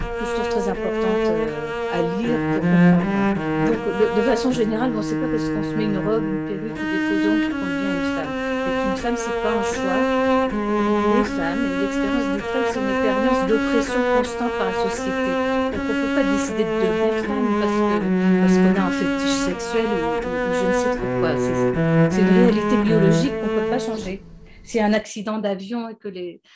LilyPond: \new Staff \with { instrumentName = "cello" } { \time 4/4 \tempo 4 = 80 ais4 a4 ais4 dis8 f8 | g8 dis8 ais4 dis2~ | dis4 dis'4 cis'4 c'4 | ais4 c'4 gis4 cis'4~ |
cis'8 ais8 c'4 cis'8 b8 ais4 | c'4 cis'4 a4 gis4 | fis4 cis'4 ais4 b4 | b,4 e8 fis8 gis8 e8 a4 | }